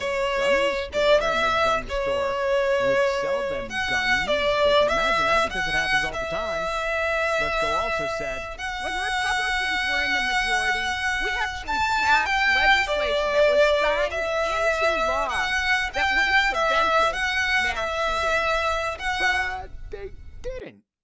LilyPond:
\new Staff \with { instrumentName = "violin" } { \time 4/4 \tempo 4 = 98 cis''4. d''8 e''4 cis''4~ | cis''2 fis''4 d''4 | e''4 fis''4 e''2~ | e''2 fis''2~ |
fis''2. a''4 | g''4 d''2 e''4~ | e''4 fis''4 g''4 e''4 | fis''4 e''2 fis''4 | }